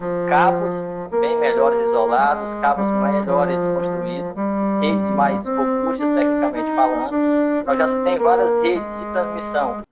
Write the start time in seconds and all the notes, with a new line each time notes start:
0.00 F3
1.11 A#3
2.18 G#3
2.76 G3
3.25 F3
4.35 G3
5.43 C4
5.98 D4
6.55 D#4
7.10 D4
7.65 C4
8.18 A#3
8.73 G#3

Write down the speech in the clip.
cabos bem melhores isolados, cabos melhores construídos redes uhum. mais robustas, tecnicamente falando. Então já se tem várias redes de transmissão